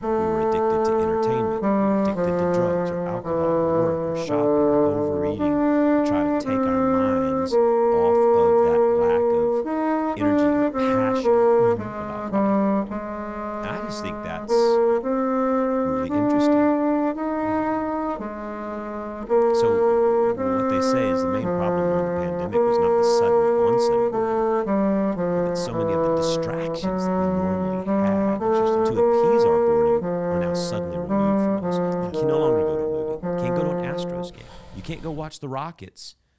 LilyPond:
\new Staff \with { instrumentName = "bassoon" } { \time 4/4 \tempo 4 = 56 a4. g8 f4 e4 | d4 d'4 c'4 ais4~ | ais4 dis'8 d'8 c'8 ais8 gis8 g8 | gis4. ais8 c'4 d'4 |
dis'4 gis4 ais4 c'4 | f4 ais4. a8 g8 f8 | e4 fis4 g8 a8 ais4 | f4 g8 f8 dis4 f4 | }